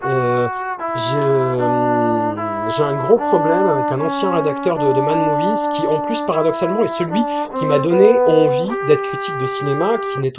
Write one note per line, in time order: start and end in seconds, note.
0.01 0.79 F#4
0.79 1.58 E4
1.58 2.36 D4
2.36 3.15 E4
3.18 3.96 D4
3.96 4.74 C#4
4.74 6.32 D4
6.32 7.09 E4
7.09 7.48 D4
7.51 7.88 C4
7.88 8.67 B3
8.69 10.24 G4